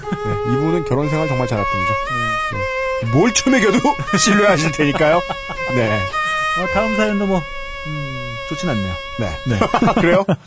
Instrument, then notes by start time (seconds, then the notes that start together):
viola
0.03 G#4
1.02 C5
1.56 C#5
2.06 D#5
2.52 C5
3.05 C#5
4.07 D#5
4.56 C#5
5.57 C5
5.86 C#5
6.12 D#5
6.62 C5
7.09 C#5